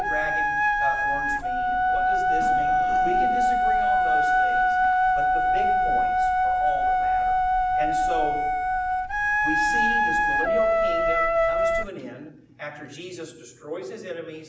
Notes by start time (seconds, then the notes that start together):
0.00 G#5
1.41 F#5
9.09 G#5
10.44 E5